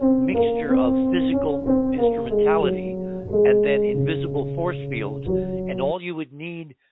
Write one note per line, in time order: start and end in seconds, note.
0.00 0.33 C4
0.34 0.67 A#3
0.68 1.32 C4
1.32 1.65 C#4
1.66 1.98 C4
1.98 2.30 A#3
2.30 2.60 G#3
2.60 3.26 F#3
3.31 3.94 G#3
3.94 5.25 C#3
5.27 5.92 F#3